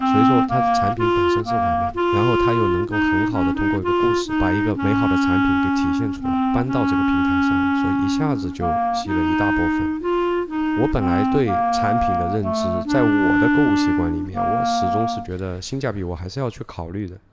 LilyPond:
\new Staff \with { instrumentName = "clarinet" } { \time 4/4 \tempo 4 = 126 c'4 ais4 f'4 ais4 | f'2 dis'4 cis'8 dis'8 | f'4 dis'4 cis'2~ | cis'4 c'4 cis'2~ |
cis'2 ais4 dis'4~ | dis'4 f'4 dis'4 c'4 | ais2 a4 d'4~ | d'2 ais2 | }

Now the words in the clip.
所以说，它的产品本身是完美的，然后它又能够很好的通过一个故事，把一个美好的产品给体现出来，搬到这个平台上，所以一下子就吸了一大波粉。我本来对产品的认知，在我的购物习惯里面，我始终是觉得性价比我还是要去考虑的，